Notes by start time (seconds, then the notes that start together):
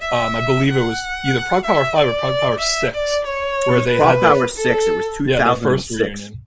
0.00 E5
0.67 F#5
1.62 E5
1.95 D5
2.57 E5
2.93 D5
3.24 C#5
3.87 B4
4.56 A4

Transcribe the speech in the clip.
Um, I believe it was either ProgPower Five or ProgPower Six, where they Prog had Power Six. It was two thousand six, reunion.